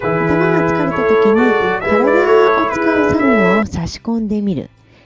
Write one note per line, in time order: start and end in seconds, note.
0.00 0.93 E3
0.00 1.37 E4
0.00 0.89 G#4
0.00 0.90 B4
0.90 1.37 A3
0.90 1.82 A4
0.90 1.34 C#5
1.34 1.59 G#3
1.34 1.82 F#4
1.34 1.80 D5
1.60 1.83 F#3
1.80 2.26 G#3
1.80 3.63 E4
1.80 2.26 B4
1.80 2.03 E5
2.06 2.26 D5
2.26 2.71 A3
2.26 2.71 A4
2.26 2.69 C#5
2.69 2.94 E4
2.69 3.20 G#4
2.69 3.15 B4
2.95 3.18 D4
3.18 3.63 C#4
3.18 3.63 A4
3.18 3.63 E5